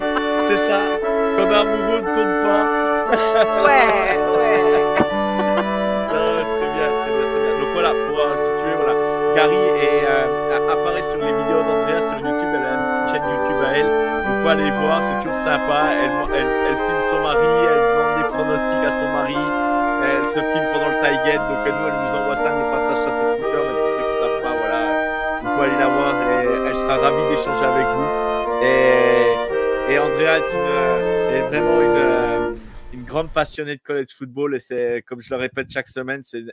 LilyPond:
<<
  \new Staff \with { instrumentName = "clarinet" } { \time 4/4 \tempo 4 = 59 d''4 e''4 fis''4 e''4 | d''2 cis''2 | d''2. e''4 | fis''4 g''2 gis''4 |
g''4 f''4 gis''4 f''4 | g''4 f''2 dis''4 | g''4 f''4 dis''4 f''8 dis''8 | d''4 c''2 ais'4 | }
  \new Staff \with { instrumentName = "viola" } { \time 4/4 a'2~ a'8 d''8 cis''4 | a'4 b'4 a'2~ | a'1~ | a'4 g'8 a'8 b'4 c''4 |
ais'8 c''8 d''4 c''4. ais'8~ | ais'4 c''4 ais'2~ | ais'4 b'4 c''2 | ais'2 a'4 f'4 | }
  \new Staff \with { instrumentName = "trombone" } { \time 4/4 fis'4 e'4 a'4. g'8 | fis'4 d'8 e'4 fis'8 g'4 | fis'2. cis'4 | d'2 g'8 f'8 dis'8 f'8 |
g'8 gis'8 ais'4 dis'4 f'4 | dis'2 d'4 g'4 | dis'4 f'4 g'4 f'4~ | f'4 g'4 f'8 dis'8 d'4 | }
  \new Staff \with { instrumentName = "bassoon" } { \time 4/4 d'4 cis'4 d'4 a4 | d4 g4 a2 | d2. a4 | d'8 c'8 b8 a8 g4 c'8 d'8 |
dis'4 ais4 c'4 d'4 | dis'4 gis4 ais4 dis4 | dis'4 d'4 c'8 ais8 a4 | ais4 dis4 f4 ais,4 | }
>>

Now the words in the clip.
c'est ça. Quand on est amoureux, ne compte pas. ouais, ouais. très bien, très bien, très bien. Donc voilà, pour euh, situer, voilà, Gary est, euh, apparaît sur les vidéos d'Andrea sur YouTube. Elle a une petite chaîne YouTube à elle. Vous pouvez aller voir, c'est toujours sympa. Elle, filme son mari, elle demande des pronostics à son mari. Elle se filme pendant le tie donc nous, elle nous envoie ça, elle nous partage ça sur Twitter. Mais pour ceux qui ne savent pas, voilà, vous pouvez aller la voir et elle sera ravie d'échanger avec vous. Et, et Andrea est une, est vraiment une, euh, une grande passionnée de college football et c'est, comme je le répète chaque semaine, c'est